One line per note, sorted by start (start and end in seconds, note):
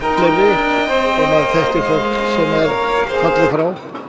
0.00 0.44 D#4
0.00 0.87 A#4
0.00 2.62 D#5
0.00 1.75 G5
0.46 0.89 D4
0.87 1.33 C4
0.87 2.64 C5
1.33 1.75 A#3
1.75 2.62 G#3
1.75 3.51 F5
2.62 3.51 A#3
2.62 3.08 A#4
2.62 3.06 C#5
3.08 3.52 G#4
3.08 3.52 C5